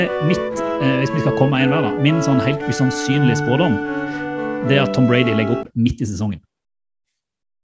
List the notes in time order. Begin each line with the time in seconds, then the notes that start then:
0.00 B3 F#4 B4 D5
0.27 A3
0.51 G#3 E4 E5
0.79 D5
1.01 A3 A4 C#5
1.53 B3 D4 G#4 B4
1.96 D5
2.04 C#4 E4 A4 E5
2.59 D4 F#5
3.10 D3
3.60 D4
3.85 C#4
4.11 B3 B4
4.36 A3
4.63 G3 E5
5.13 A3 C#4 A4
5.39 G4